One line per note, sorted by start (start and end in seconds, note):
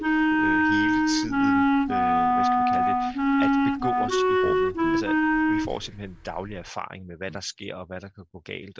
0.00 1.26 D#4
1.27 1.87 C#4
1.87 3.13 B3
3.13 3.77 C#4
3.79 4.08 B3
4.08 4.71 F#4
4.74 5.03 E4
5.03 5.66 D#4